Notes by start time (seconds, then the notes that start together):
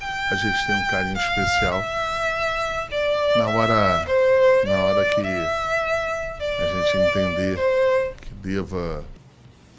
0.00 G5
1.14 F5
1.71 E5
2.91 D5
3.47 E5
4.07 C5
4.65 D5
5.23 E5
6.39 D5
7.55 C5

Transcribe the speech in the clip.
A gente tem um carinho especial. Na hora, na hora que a gente entender que deva